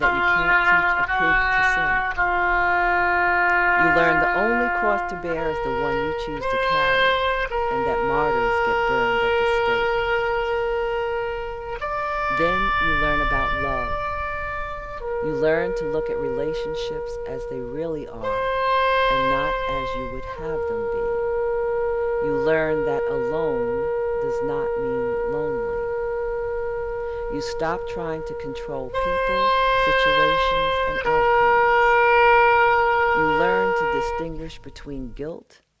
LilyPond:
\new Staff \with { instrumentName = "oboe" } { \time 4/4 \tempo 4 = 56 f'4 fis'4 f'2~ | f'4 ais'4 c''4 ais'4~ | ais'2. d''4~ | d''2 ais'2~ |
ais'4 c''2 ais'4~ | ais'1~ | ais'2. c''4~ | c''4 ais'2. | }